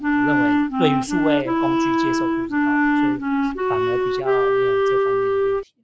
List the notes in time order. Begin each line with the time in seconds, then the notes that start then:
0.00 D4
0.69 C4
1.07 D4
1.44 E4
2.48 D4
3.18 C#4
3.54 F#4
4.23 G4